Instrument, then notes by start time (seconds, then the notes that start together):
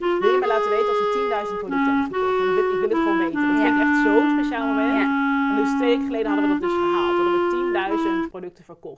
clarinet
0.00 F4
0.20 F#4
0.41 G#4
1.66 C#4
2.10 F#4
2.89 E4
3.31 D4
4.55 C#4
6.22 D4
6.59 F4
7.86 E4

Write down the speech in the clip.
Wil je me laten weten als we 10.000 producten hebben verkocht? Want ik wil, ik wil het gewoon weten. Dat Ja. vind ik echt zo'n speciaal moment. ja, En dus twee weken geleden hadden we dat dus gehaald. Hadden we 10.000 producten verkocht.